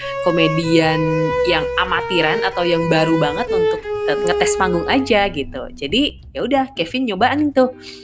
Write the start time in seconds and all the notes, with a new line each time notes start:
0.00 C#5
0.62 B4
1.87 A#4
2.52 B4
3.46 A4
3.83 G#4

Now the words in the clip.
komedian yang amatiran atau yang baru banget untuk uh, ngetes panggung aja gitu. Jadi ya udah Kevin nyobaan tuh.